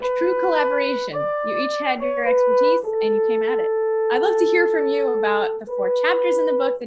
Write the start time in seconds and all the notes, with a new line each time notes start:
0.01 B4
1.12 D5
1.99 C#5
2.25 B4
2.83 A4
5.67 B4